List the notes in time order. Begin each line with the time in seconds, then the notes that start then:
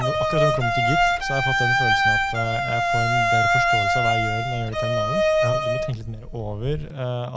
0.00 D#5
0.60 F5
1.20 G5
2.34 F5
4.72 D#5